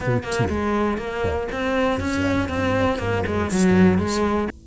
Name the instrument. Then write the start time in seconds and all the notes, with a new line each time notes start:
cello
0.00 B3
0.23 A#3
0.48 G#3
0.97 A#3
1.51 C4
2.00 C#4
2.48 C4
2.98 A#3
3.26 G#3
3.51 F#3
3.98 G#3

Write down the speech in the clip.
13. What? Is that an unlucky number of stairs?